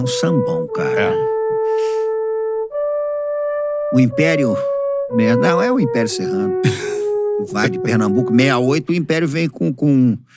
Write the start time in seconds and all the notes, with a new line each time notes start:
0.00 B4
0.68 A4
2.70 D5
4.09 C#5
5.09 B4
5.78 A#4
6.09 F#4
6.79 G#4
7.48 F#4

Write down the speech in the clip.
um sambão, cara. É. O Império. Não, é o Império Serrano. que vai de Pernambuco, 68. O Império vem com, com.